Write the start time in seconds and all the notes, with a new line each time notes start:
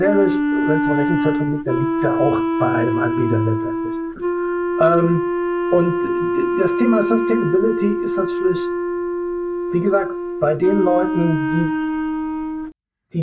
0.00 D4
1.64 E4
4.19 F4
10.59 D#4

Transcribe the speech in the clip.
ehrlich, wenn es im Rechenzentrum liegt, dann liegt es ja auch bei einem Anbieter letztendlich. Ähm, und das Thema Sustainability ist natürlich, wie gesagt, bei den Leuten, die, die